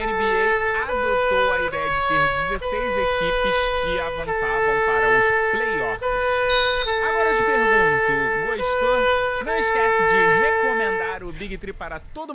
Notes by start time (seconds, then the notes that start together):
0.00 A4
0.88 B4
1.71 C#5
2.61 B4
4.27 A4
6.01 B4
6.85 A4
8.58 B4
9.46 A4